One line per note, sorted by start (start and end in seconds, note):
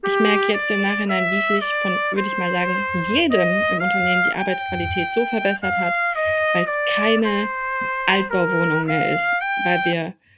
0.03 0.53 G4
0.53 1.07 D5
1.08 1.60 E5
1.60 2.15 D5
2.16 3.25 C5
3.30 3.79 D#5
3.79 4.34 F5
4.38 5.60 G5
5.61 6.15 F5
6.15 6.66 D#5
6.66 7.20 D5
7.24 8.30 C5
8.30 8.84 A#4
8.87 9.40 F5
9.40 9.93 G5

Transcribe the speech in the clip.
Ich merke jetzt im Nachhinein, wie sich von, würde ich mal sagen, jedem im Unternehmen die Arbeitsqualität so verbessert hat, weil es keine Altbauwohnung mehr ist, weil wir